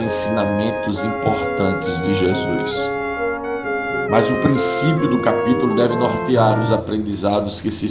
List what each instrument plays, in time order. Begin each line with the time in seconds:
0.00 tuba G#3, trombone D#4, horn C5, trumpet G#5
0.92 tuba C#4, trombone C#4, horn G#4, trumpet F5
1.38 tuba B3
1.79 tuba A#3, horn A#4, trumpet F#5
2.26 tuba C4, trombone D#4, horn G#4
2.71 tuba C#4, trombone C#4, trumpet F5
3.16 tuba A#3, horn A#4
3.43 trumpet F#5
3.62 tuba G#3, horn G#4, trumpet F5
3.91 tuba F#3
4.08 tuba G#3, trombone C4, trumpet D#5
4.30 horn F#4
4.54 tuba A3, horn F4, trumpet F5
4.97 tuba A#3, trumpet C#5
5.23 trombone A#3
5.44 tuba D#3, horn G4
5.68 trombone A3
5.75 trombone G3
5.88 tuba F3, trombone A3, horn F4, trumpet C5
6.32 tuba A#2, trumpet A#4
6.38 trombone D4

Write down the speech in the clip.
ensinamentos importantes de Jesus. Mas o princípio do capítulo deve nortear os aprendizados que se